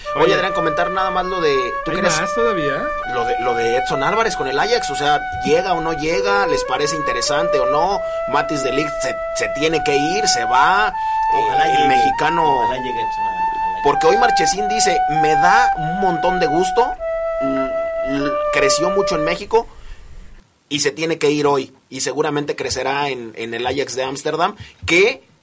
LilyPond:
\new Staff \with { instrumentName = "flute" } { \time 4/4 \tempo 4 = 99 d''2 cis''4 d''4~ | d''4 fis''4. e''8 fis''4~ | fis''2 b'4 cis''4 | d''4 e''2. |
fis''2 a''4 g''4 | ais''4 a''2 g''4 | fis''4 g''4 fis''2 | e''2 d''2 | }